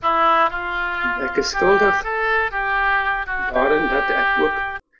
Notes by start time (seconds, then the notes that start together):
0.02 E4
0.50 F4
1.53 G4
2.03 A4
2.51 G4
3.26 F#4
3.54 G4